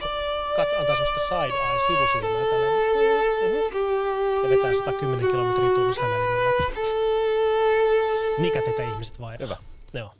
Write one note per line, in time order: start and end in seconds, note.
0.00 1.49 D5
1.49 2.21 C#5
2.21 3.71 A4
3.72 5.21 G4
5.21 5.96 F#4
5.96 6.71 B4
6.75 9.00 A4